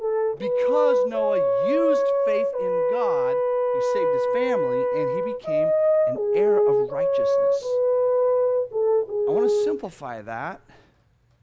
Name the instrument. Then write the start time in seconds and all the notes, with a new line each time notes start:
horn
0.00 A4
0.40 B4
1.11 C#5
2.53 B4
5.44 D#5
6.15 G#4
6.88 C#5
7.61 B4
8.71 A4
9.08 G#4